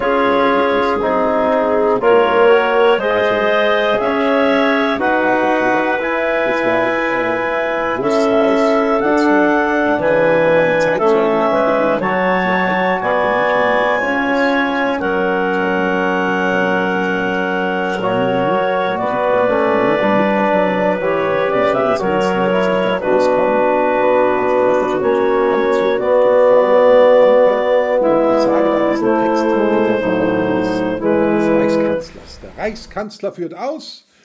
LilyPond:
<<
  \new Staff \with { instrumentName = "clarinet" } { \time 4/4 \tempo 4 = 60 cis''4 gis'4 cis''4 dis''4 | e''4 fis''4 gis''2 | e''4 fis''4 gis''4 e''4 | a''4 gis''2 fis''4~ |
fis''2 cis''4 d''4~ | d''4 cis''8 d''16 e''16 cis''4 b'4~ | b'4 cis''4 d''2 | e''8 d''8 c''2 b'4 | }
  \new Staff \with { instrumentName = "clarinet" } { \time 4/4 gis'2 ais'4 c''4 | cis''4 b'2. | a'2 b'4 a'8 b'8 | cis''4 d''4 cis''4 ais'4~ |
ais'2. b'4~ | b'2 ais'4 fis'4~ | fis'1 | e'2 dis'4 e'4 | }
  \new Staff \with { instrumentName = "trombone" } { \time 4/4 f'4 dis'4 f'8 fis'8 gis'4~ | gis'4 fis'4 e'2~ | e'4 d'2 cis'4 | fis'2 f'4 cis'4~ |
cis'2 fis'4. cis'8 | d'4 g'4 fis'8 e'8 d'4~ | d'4 cis'4 b2~ | b4 a8 gis8 fis4 gis4 | }
  \new Staff \with { instrumentName = "bassoon" } { \time 4/4 cis'4 c'4 ais4 gis4 | cis'4 dis'4 e'2 | cis'4 d'4 e4 a8 gis8 | fis4 b4 cis'4 fis4~ |
fis2. b8 a8 | g8 fis8 e8 cis8 fis4 b,4 | b4 ais4 b2 | gis4 a4 a,4 e4 | }
>>